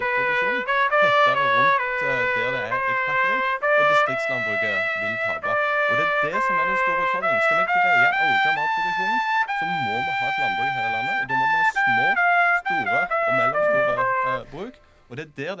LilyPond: \new Staff \with { instrumentName = "trumpet" } { \time 4/4 \tempo 4 = 133 b'4. cis''8 d''4 cis''4 | b'2 c''2 | d''4 e''2. | d''2 c''2 |
e''4 f''4 g''4 a''4~ | a''4 g''2.~ | g''4 a''4 g''4 f''4 | g''8 f''8 e''4 d''4 c''4 | }